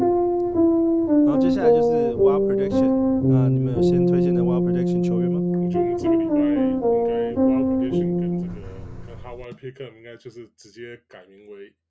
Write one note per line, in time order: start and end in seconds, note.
0.00 0.54 F4
0.54 1.07 E4
1.07 1.32 D4
1.32 1.59 C4
1.61 2.14 A#3
2.17 2.70 G3
2.71 3.21 C4
3.21 3.75 C3
3.75 5.73 F3
5.73 6.00 F4
6.04 6.29 E4
6.29 6.55 D4
6.55 6.81 C4
6.81 7.35 A#3
7.36 7.89 C4
7.91 8.44 F3